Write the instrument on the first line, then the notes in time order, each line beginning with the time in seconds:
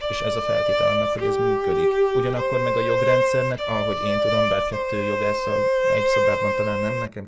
violin
0.00 D5
1.19 G4
2.36 C5
3.58 D5
4.72 C5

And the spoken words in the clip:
És ez a feltétel annak, hogy ez működik. Ugyanakkor meg a jogrendszernek, ahogy én tudom, bár kettő jogásszal egy szobában talán nem nekem